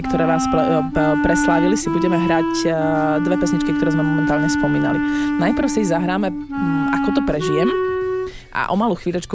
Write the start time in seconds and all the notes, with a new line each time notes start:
0.00 C4
0.91 D4
1.82 E4
2.76 D4
6.47 C#4
7.37 F#4